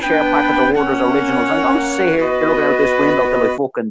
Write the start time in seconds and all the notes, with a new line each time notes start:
0.00 B3 D4 B4 G5
0.73 A#3 C#4 C#5 F#5
2.16 B3 F#4 B4 D#5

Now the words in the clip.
share packets of Werther's originals. I'm going to sit here looking out this window till I fucking